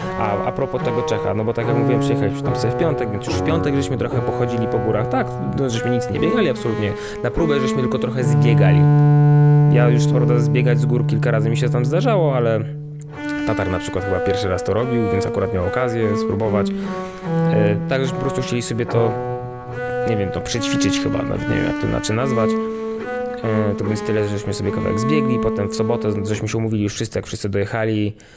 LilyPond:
\new Staff \with { instrumentName = "double bass" } { \time 4/4 \tempo 4 = 73 fis4 dis4 cis4 b,4 | fis,4 b,2 b8 a8 | gis4 a4 d2~ | d1 |
d'4 b4 ais4 b8 a8 | g8 fis8 e4 fis4 b,4 | b4 cis'4 d'4 a4 | b8 a8 gis4 a2 | }